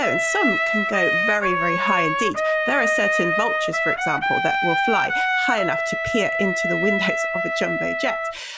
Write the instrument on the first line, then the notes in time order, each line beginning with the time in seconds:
trumpet
0.01 E5
0.93 D#5
1.41 C#5
2.34 D#5
3.72 E5
3.97 F#5
4.21 G5
5.09 F#5
5.56 E5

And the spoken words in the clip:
And some can go very, very high indeed. There are certain vultures, for example, that will fly high enough to peer into the windows of a jumbo jet.